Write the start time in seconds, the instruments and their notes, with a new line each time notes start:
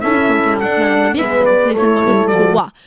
0.00 double bass C#4, horn E4 A4, trumpet E5
0.59 double bass D4, horn D4, trumpet F#5
1.15 double bass G#3, horn B3 B4, trumpet E5
1.45 trumpet D5
1.73 double bass A3, horn E4 A4, trumpet C#5
2.04 double bass G3
2.27 double bass F3, horn F#4, trumpet D5